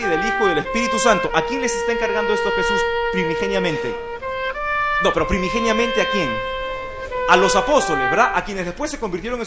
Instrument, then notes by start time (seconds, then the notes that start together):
oboe
0.00 G4
0.64 C5
1.29 A#4
4.21 C5
4.53 D5
5.15 C5
7.10 B4
7.76 G4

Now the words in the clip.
y del Hijo y del Espíritu Santo. ¿A quién les está encargando esto Jesús primigeniamente? No, pero primigeniamente a quién? A los apóstoles, ¿verdad? A quienes después se convirtieron en